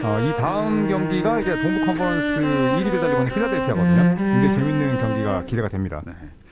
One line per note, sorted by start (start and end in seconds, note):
0.00 0.44 A#3
0.46 1.42 D#3
1.42 1.96 D#4
1.98 2.42 D4
2.42 2.82 C4
2.82 3.26 B3
3.30 3.73 C4
3.73 4.16 F3
4.16 4.59 G3
4.59 5.46 C4